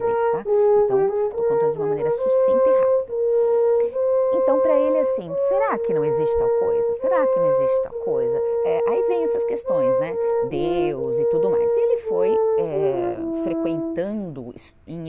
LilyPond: \new Staff \with { instrumentName = "horn" } { \time 4/4 \tempo 4 = 137 ais'4 gis'4 g'8 gis'8 ais'4 | gis'8 ais'8 c''2 ais'4~ | ais'4 c''2. | cis''4 ais'2. |
c''2 ais'2~ | ais'2 c''4 ais'4 | f'4 ais'2~ ais'8 a'8~ | a'4 g'8 f'8 e'2 | }